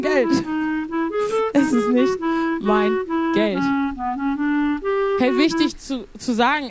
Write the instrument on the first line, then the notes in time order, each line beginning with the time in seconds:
clarinet
0.00 F#4
0.20 E4
0.42 D#4
0.88 E4
1.09 G#4
1.29 A4
1.53 D#4
1.71 G#4
1.94 F#4
2.17 E4
2.61 F#4
3.05 E4
3.50 C#4
3.95 B3
4.15 C#4
4.35 D4
4.81 G4
5.23 F#4
5.47 E4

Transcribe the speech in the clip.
Geld. Es ist nicht mein Geld. Hey, wichtig zu, zu sagen,